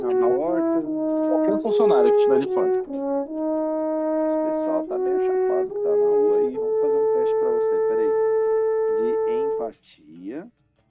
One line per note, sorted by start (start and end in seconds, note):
0.00 0.41 F#4
0.42 0.83 E4
0.84 1.63 D#4
1.63 2.43 G#4
2.43 2.83 F#4
2.87 3.25 C#4
3.25 4.87 D#4
4.87 5.68 F#4
5.69 6.50 G#4
6.53 9.73 A4